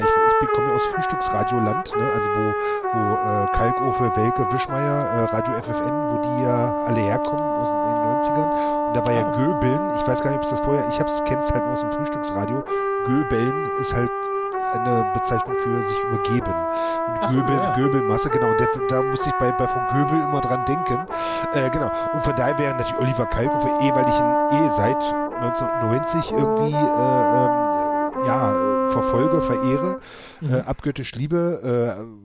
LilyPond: \new Staff \with { instrumentName = "trombone" } { \time 4/4 \tempo 4 = 64 a'8 gis'8 fis'4 gis'4 fis'4~ | fis'4 e'4 d'2~ | d'1~ | d'4. g'2 fis'8~ |
fis'8 g'4 e'4 fis'8 g'8 a'8 | g'8 fis'2 e'4.~ | e'4 d'2 e'4 | a8 d'4. c'2 | }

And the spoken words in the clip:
Ich, ich bin- komme ja aus Frühstücksradioland, ne? Also wo, wo äh, Kalkofe, Welke, Wischmeier, äh, Radio FFN, wo die ja alle herkommen aus den, den 90ern. Und da war ja Ah. Göbeln, ich weiß gar nicht, ob es das vorher, ich hab's, kenn's halt nur aus dem Frühstücksradio. Göbeln ist halt eine Bezeichnung für sich übergeben. Und Ach so, Göbel, ja, ja. Göbelmasse, genau. Und der, da muss ich bei, bei Frau Göbel immer dran denken. Äh, genau. Und von daher wäre natürlich Oliver Kalkofe eh, weil ich ihn eh seit 1990 irgendwie äh, ähm, äh, ja äh, verfolge, verehre, Mhm. äh, abgöttisch liebe,